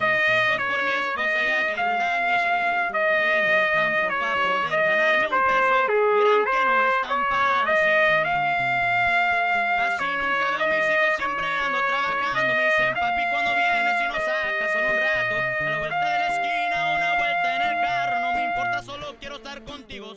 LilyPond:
\new Staff \with { instrumentName = "trumpet" } { \time 4/4 \tempo 4 = 102 dis''4 cis''4 dis''4 f''4~ | f''4 dis''2 cis''4 | dis''4 c''4 gis'4 c''4 | cis''4 dis''4 f''2~ |
f''4 cis''4 dis''4 cis''4~ | cis''4 dis''4 f''2 | dis''2. f''4~ | f''1 | }